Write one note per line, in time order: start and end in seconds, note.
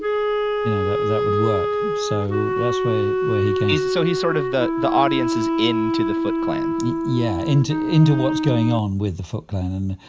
0.00 2.26 G#4
2.28 4.55 F#4
4.56 7.66 E4
7.66 8.79 D#4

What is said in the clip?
you know that that would work, so that's where where he came. He's, so he's sort of the the audience is into the Foot Clan. Y- Yeah, into into what's going on with the Foot Clan and